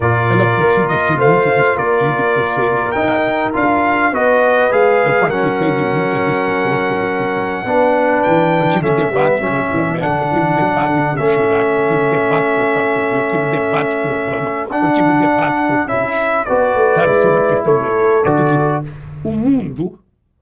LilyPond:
<<
  \new Staff \with { instrumentName = "trumpet" } { \time 4/4 \tempo 4 = 102 d''4. dis''8 f''4 d''4~ | d''4 g''4 f''4 dis''4 | f''4 fis''2.~ | fis''2 g''4 e''4~ |
e''4 fis''2 e''4~ | e''1~ | e''4 fis''2 e''4 | d''2 cis''4 d''4 | }
  \new Staff \with { instrumentName = "horn" } { \time 4/4 ais'2 c''4 ais'4~ | ais'2. b'4~ | b'4 ais'2.~ | ais'4 b'2 a'4~ |
a'1~ | a'1~ | a'1 | b'2 a'2 | }
  \new Staff \with { instrumentName = "trombone" } { \time 4/4 f'1~ | f'4 dis'4 f'4 fis'4 | gis'4 cis'2.~ | cis'4 d'2 cis'8 b8 |
cis'4 d'2 cis'4~ | cis'1~ | cis'4 d'2 e'4 | fis'4 e'2 fis'4 | }
  \new Staff \with { instrumentName = "tuba" } { \time 4/4 ais,4 ais4 a4 ais4~ | ais4 dis'4 d'4 b4 | gis4 fis2.~ | fis4 b4 e4 a8 g8 |
fis8 e8 d8 e8 fis8 d8 a4~ | a1~ | a4 d'2 cis'4 | b8 a8 gis4 a4 d4 | }
>>